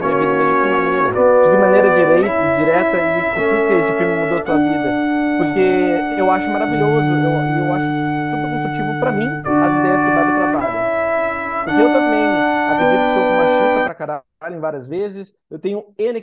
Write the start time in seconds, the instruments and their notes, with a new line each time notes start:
0.00 tuba A#3, trombone C#4, horn F#4, trumpet C#5
1.12 trombone B3, tuba B3, trumpet D5
2.20 tuba C#4, trombone E4, horn E4, trumpet E5
3.35 tuba A3, trombone C#4, horn A4
4.45 trombone D4, tuba D4, trumpet F#5
6.68 tuba D3
9.44 tuba D4, trombone F#4, trumpet D5
10.56 tuba C#4, trombone E4, trumpet E5
11.67 trombone D4, tuba D4, trumpet F#5
12.77 tuba B3, horn B4, trumpet G5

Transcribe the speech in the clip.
minha vida, mas de que maneira? De que maneira direi, direta e específica esse filme mudou tua vida? Porque uhum. eu acho maravilhoso eu, e eu acho super construtivo para mim as ideias que Barbie trabalham. Porque eu também acredito que sou machista pra caralho em várias vezes, eu tenho N